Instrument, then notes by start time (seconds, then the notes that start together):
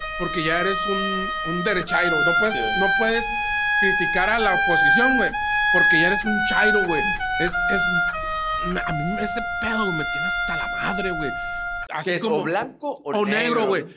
oboe
0.00 D#5
1.88 F5
2.49 G5
3.13 G#5
4.38 G5
5.32 G#5
6.25 F#5
6.88 G#5
7.19 F#5
7.52 F5
8.12 D#5
8.75 F5